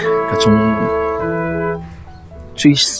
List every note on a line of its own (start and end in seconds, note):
0.00 1.18 A3
0.00 1.80 E4
0.00 1.49 A4
0.00 1.19 C#5
1.19 1.78 E3
1.19 1.78 B4
1.50 1.79 G#4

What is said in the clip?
搿种最